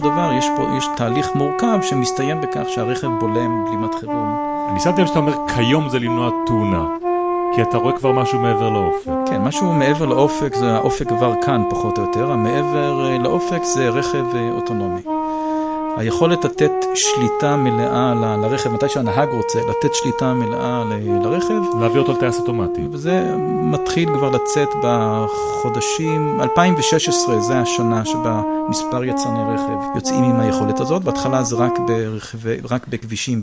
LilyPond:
\new Staff \with { instrumentName = "saxophone" } { \time 4/4 \tempo 4 = 60 d'4 fis'2 e'4 | d'2 e'4 f'4 | g'4 c'8 d'8 dis'8 g'8 f'4~ | f'2. dis'4 |
f'8 fis'8 gis'2 ais'4~ | ais'4 f'2 fis'4 | gis'2 a'4 f'4 | dis'4 cis'4 c'4 cis'8 f'8 | }